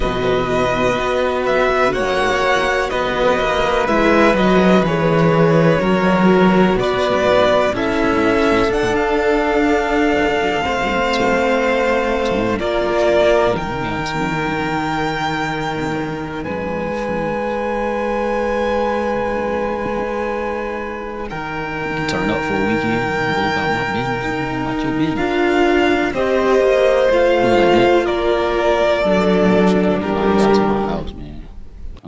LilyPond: <<
  \new Staff \with { instrumentName = "violin" } { \time 4/4 \tempo 4 = 62 dis''4. e''8 fis''4 dis''4 | e''8 dis''8 cis''2 d''4 | e''4 fis''16 f''2~ f''8.~ | f''4 d''4 g''2~ |
g''4 gis''2.~ | gis''2 g''2~ | g''2 f''4 dis''4 | f''4 d''2 ais'4 | }
  \new Staff \with { instrumentName = "violin" } { \time 4/4 b'2 cis''4 b'4~ | b'2 ais'4 b'4 | a'2. c''4~ | c''4 ais'2.~ |
ais'4 b'2.~ | b'2 ais'2~ | ais'2. c''4~ | c''4 ais'4 a'4 g'4 | }
  \new Staff \with { instrumentName = "viola" } { \time 4/4 fis'1 | e'8 fis'8 gis'4 fis'2 | e'4 d'2 c'4~ | c'4 f'4 dis'2~ |
dis'1~ | dis'1~ | dis'2 f'4 g'4 | f'2 d'2 | }
  \new Staff \with { instrumentName = "cello" } { \time 4/4 b,4 b4 ais4 b8 ais8 | gis8 fis8 e4 fis4 b4 | cis'4 d'2 a4~ | a4 ais4 dis2~ |
dis4 gis2.~ | gis2 dis2~ | dis4 dis'4 d'4 c'8 ais8 | a4 ais4 fis4 g4 | }
>>